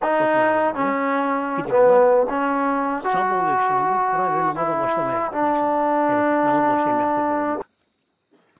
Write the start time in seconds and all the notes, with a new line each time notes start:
0.02 D#4
0.74 C#4
1.70 B3
2.29 C#4
3.04 F#4
4.55 E4
5.32 D4